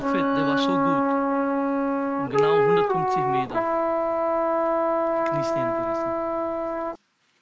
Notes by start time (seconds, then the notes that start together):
0.00 C#4
2.33 G#4
2.88 F#4
3.52 E4